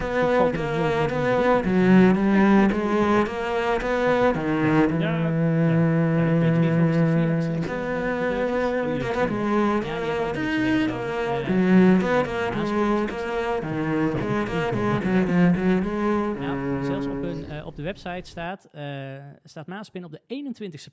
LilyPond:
\new Staff \with { instrumentName = "cello" } { \time 4/4 \tempo 4 = 110 b4 ais4 b4 fis4 | g4 gis4 ais4 b4 | dis4 e2.~ | e2 b2~ |
b8 ais16 b16 gis4 ais4 dis'4 | ais4 fis4 b8 ais8 gis4 | ais4 dis4 gis8 ais8 gis8 fis8 | f8 fis8 gis4 cis2 | }